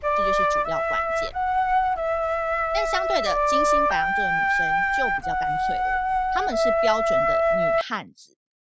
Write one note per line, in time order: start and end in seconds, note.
0.02 0.64 D5
0.64 1.29 E5
1.32 1.96 F#5
1.96 3.25 E5
3.25 3.90 D5
3.90 5.20 G5
5.21 6.51 F#5
6.51 7.81 E5